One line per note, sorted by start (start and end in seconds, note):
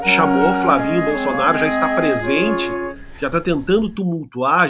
0.00 0.77 F#3
0.00 1.12 C#4
0.00 0.74 A#4
0.00 0.73 F#5
0.75 2.21 G#3
0.75 2.97 G#4
0.75 1.11 D#5
1.11 1.30 C4
1.11 1.48 C#5
1.30 1.46 A#3
1.46 2.18 C4
1.46 2.23 D#5
2.18 2.94 C#3
2.18 2.92 F4
2.18 2.97 C#5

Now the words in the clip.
chamou Flavinho Bolsonaro, já está presente, já está tentando tumultuar,